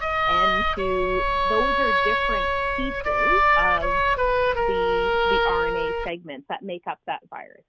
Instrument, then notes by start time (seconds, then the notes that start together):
oboe
0.00 D#5
0.77 C#5
3.04 D5
3.80 C#5
4.17 B4
4.55 A#4